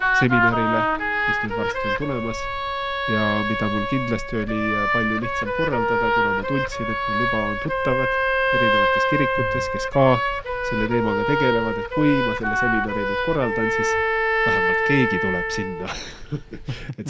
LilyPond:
\new Staff \with { instrumentName = "oboe" } { \time 4/4 \tempo 4 = 121 fis'8 f'8 dis'4 gis'4 ais'8 c''8 | cis''1~ | cis''4 d''4. cis''8 b'8 ais'8~ | ais'4 c''8 cis''2 c''8~ |
c''1 | cis''4 b'4 ais'2 | b'4 fis'4 b'4 a'4~ | a'1 | }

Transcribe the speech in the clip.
seminarile, mis nüüd varsti on tulemas ja mida mul kindlasti oli palju lihtsam korraldada, kuna ma tundsin, et mul juba on tuttavad erinevates kirikutes, mhm. kes ka selle teemaga tegelevad, et kui ma selle seminari nüüd korraldan, siis vähemalt keegi tuleb sinna et